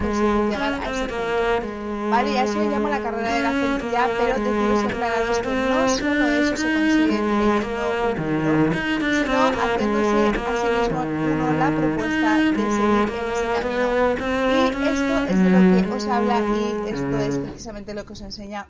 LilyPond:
\new Staff \with { instrumentName = "cello" } { \time 4/4 \tempo 4 = 110 gis4 cis'8 c'8 ais4 gis4~ | gis2 cis'4 ais4 | gis4 ais4 c'4 d'4 | dis'4 gis4 ais4 dis4 |
dis'8 d'8 c'8 ais8 gis4 ais4 | dis2 dis'4 gis4 | ais4 b4 c'4 cis'4 | fis4 gis2 cis4 | }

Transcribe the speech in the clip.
conseguir llegar a ese punto. ¿Vale? Y a eso le llamo la carrera de la felicidad, pero deciros y aclararos que no solo eso se consigue leyendo un libro, sino haciéndose a sí mismo uno la propuesta de seguir en ese camino. Y esto es de lo que os habla y esto es precisamente lo que os enseña